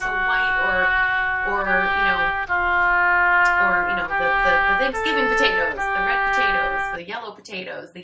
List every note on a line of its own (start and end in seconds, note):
0.00 1.64 F#4
1.64 2.47 G4
2.48 4.08 F4
4.08 4.91 G4
4.92 5.75 A4
5.76 6.98 G4